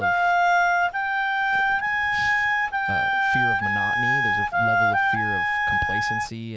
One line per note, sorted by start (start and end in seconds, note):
0.00 0.90 F5
0.92 1.80 G5
1.80 2.69 G#5
2.71 3.60 G5
3.60 4.49 G#5
4.51 4.93 F5
4.93 5.15 G5
5.15 6.26 G#5